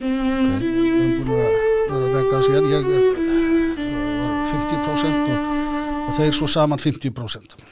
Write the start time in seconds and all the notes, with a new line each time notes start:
0.00 C4
0.60 E4
1.27 A4
1.89 G4
2.82 F#4
3.16 E4
3.76 D4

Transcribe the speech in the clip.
okay. og við erum búin að vera að reyka síðan. Ég er, eh, var 50% og, og þeir svo saman 50%